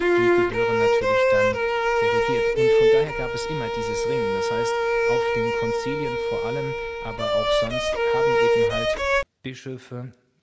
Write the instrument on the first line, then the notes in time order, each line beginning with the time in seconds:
violin
0.00 F4
0.53 A#4
1.01 C5
1.53 A#4
2.55 A4
3.08 A#4
7.18 D5
7.70 D#5
7.94 A#4
8.69 D#5
8.97 C#5